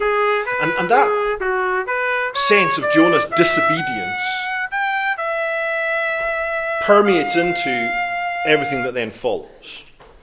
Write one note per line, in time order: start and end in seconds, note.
0.00 0.45 G#4
0.45 0.92 B4
0.93 1.39 G#4
1.40 1.86 F#4
1.86 2.33 B4
2.34 2.80 C#5
2.81 3.28 D5
3.31 3.76 E5
3.76 4.70 F#5
4.70 5.17 G5
5.17 7.04 E5
7.04 8.91 F5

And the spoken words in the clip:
And, and that sense of Jonah's disobedience permeates into everything that then follows.